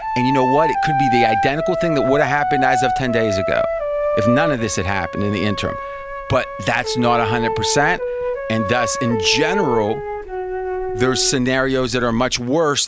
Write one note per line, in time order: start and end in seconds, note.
0.00 0.74 A5
0.74 1.50 G5
1.53 2.24 E5
2.24 3.00 F#5
3.05 3.79 E5
3.79 4.55 D5
4.56 6.83 C#5
6.83 7.97 A4
7.97 8.34 B4
8.34 9.10 C#5
9.10 9.85 A4
9.85 10.23 G#4
10.25 11.39 F#4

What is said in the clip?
And you know what? It could be the identical thing that would have happened as of 10 days ago if none of this had happened in the interim. But that's not 100%. And thus, in general, there's scenarios that are much worse